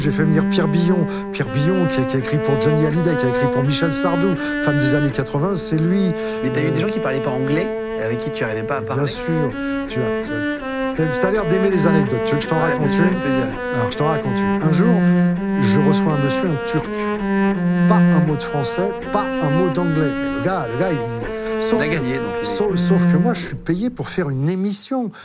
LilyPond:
\new Staff \with { instrumentName = "cello" } { \time 4/4 \tempo 4 = 82 g2 c'4 a4 | b4 cis'4 d'4 a4~ | a1~ | a8 b8 cis'8 a8 d'8 c'8 b8 a8 |
g8 a8 b8 g8 c'8 b8 a8 g8 | f4 g4 c'8 ais8 gis8 g8 | f4 ais4 c'4 cis'4 | ais4 a4 ais4 f4 | }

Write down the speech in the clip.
J'ai fait venir Pierre Billon. Pierre Billon, qui a, qui a écrit pour Johnny Hallyday, qui a écrit pour Michel Sardou, femme des années 80, c'est lui. Mais t'as eu Euh, des gens qui parlaient pas anglais, et avec qui tu arrivais pas à mais parler? Bien sûr. Tu as, tu as, l'air d'aimer les anecdotes. Tu veux que je t'en Ouais, raconte sûr, avec une? plaisir. Alors, je t'en raconte une. Un jour, je reçois un monsieur, un turc. Pas un mot de français, pas un mot d'anglais. Mais le gars, le gars, il. Sauf Il a que- gagné, donc il est- Sauf, sauf que moi, je suis payé pour faire une émission.